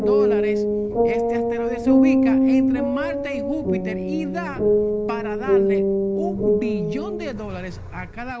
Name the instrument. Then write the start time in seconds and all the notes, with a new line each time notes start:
tuba
0.00 G#3
0.94 A#3
1.85 C4
2.75 C#4
3.64 F#3
4.58 G#3
5.45 G3
6.40 G#3